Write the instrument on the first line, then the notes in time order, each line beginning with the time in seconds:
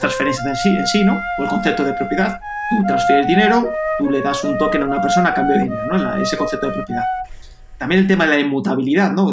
flute
0.00 C5
0.36 F5
2.41 G#5
2.83 F5
3.21 F#5
3.62 D#5
4.03 C#5
4.42 D#5
4.86 F5
5.24 F#5
5.66 D#5
6.87 F#5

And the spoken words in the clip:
transferencias en sí, en sí, ¿no? o el concepto de propiedad. Tú transfieres dinero, tú le das un token a una persona a cambio de dinero, ¿no? ese concepto de propiedad. También el tema de la inmutabilidad ¿no?